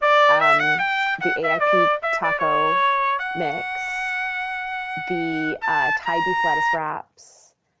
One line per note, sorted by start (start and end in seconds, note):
0.01 0.40 D5
0.40 0.59 E5
0.59 0.78 F#5
0.78 1.18 G5
1.20 1.40 F#5
1.42 1.59 E5
1.59 1.99 D5
2.02 2.22 E5
2.23 2.38 D5
2.38 3.18 C#5
3.19 5.59 F#5
5.61 6.01 A5
6.04 6.78 A#5